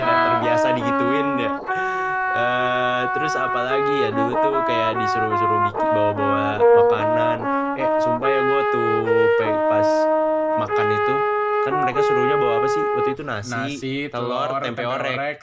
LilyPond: \new Staff \with { instrumentName = "trombone" } { \time 4/4 \tempo 4 = 146 e'4 dis'4 cis'2 | fis'1~ | fis'4 gis'4 cis'8 dis'8 e'4 | fis'4 f'4 dis'4 cis'4 |
ais4 dis'4 cis'4 dis'4 | gis'2 ais'4 dis'4~ | dis'2 gis'2~ | gis'8 fis'8 gis'2. | }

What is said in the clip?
tidak terbiasa digituin ya. Eh terus apalagi ya dulu tuh kayak disuruh-suruh bikin bawa-bawa makanan. Eh sumpah ya gue tuh pas makan itu kan mereka suruhnya bawa apa sih waktu itu nasi, nasi telur, tempe, orek.